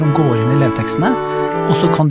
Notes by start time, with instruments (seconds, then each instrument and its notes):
0.00 cello A2, trombone C#4, violin E4, clarinet A4
1.01 cello D3, trombone D4, violin F#4
1.51 cello E3, violin G4